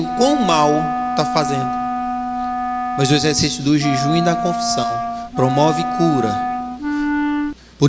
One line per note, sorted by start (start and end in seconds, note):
0.00 3.75 B3
3.79 5.29 A#3
5.32 6.79 B3
6.79 7.53 D4